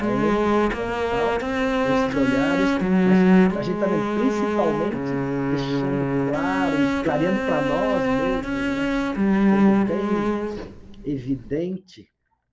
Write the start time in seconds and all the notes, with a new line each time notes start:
0.00 G#3
0.73 A#3
1.40 C4
2.12 C#4
2.80 F#3
3.50 G#3
4.93 C#3
6.34 C#4
7.07 C4
8.43 C#4
9.15 G3
9.86 G#3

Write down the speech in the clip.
ano do fundamental, com esses olhares, mas a gente está vendo principalmente deixando claro e clareando para nós mesmos, né? Tendo bem evidente